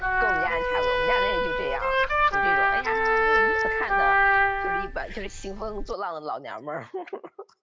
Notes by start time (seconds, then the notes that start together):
0.00 F#4
0.49 B4
1.80 C5
2.09 D5
2.31 G4
2.84 A4
3.88 G4